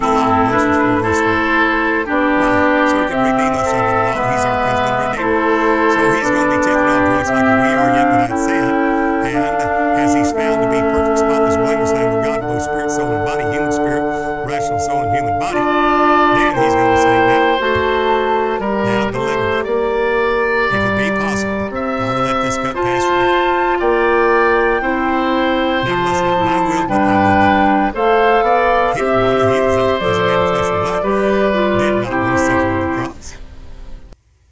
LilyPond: <<
  \new Staff \with { instrumentName = "flute" } { \time 4/4 \tempo 4 = 58 a'8 b'8 c''4 d''4 e''4~ | e''4 c''4 d''4 e''8 f''8 | g''4 f''4 e''2 | fis''2 f''4 a''4 |
g''4 a''4 ais''2~ | ais''2 a''4 g''4~ | g''4 a''4 g''4 f''4 | e''4 d''2 c''4 | }
  \new Staff \with { instrumentName = "oboe" } { \time 4/4 e'4 a'4 g'4. a'8 | b'4 a'4. g'4. | a'1~ | a'2. d''4 |
c''2 ais'8 c''8 d''4~ | d''4 e''4 c''4 d''4 | c''2 b'4 c''8 d''8 | e''8 c''4. b'4 g'4 | }
  \new Staff \with { instrumentName = "clarinet" } { \time 4/4 c'8 d'8 e'4 d'4 c'4 | b4 e'4 d'4 c'8 d'8 | e'4 d'4 cis'2 | d'2. f'4 |
e'4 fis'4 g'2~ | g'2 f'2 | e'4 f'8 e'8 d'4 a'4 | g'4 a'4 g'8 f'8 e'4 | }
  \new Staff \with { instrumentName = "bassoon" } { \time 4/4 a2 b4 c'4 | gis4 a4 b4 c'4 | cis'4 d'4 a2 | d2. d'4 |
ais4 a4 g8 a8 ais4 | g4 c'4 f'4 ais4 | c'4 f4 g4 a8 b8 | c'4 f4 g4 c4 | }
>>